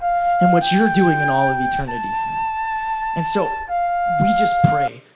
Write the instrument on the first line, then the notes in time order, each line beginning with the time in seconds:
flute
0.00 F5
0.61 G5
1.86 A5
3.68 F5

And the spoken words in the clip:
and what you're doing in all of eternity. And so we just pray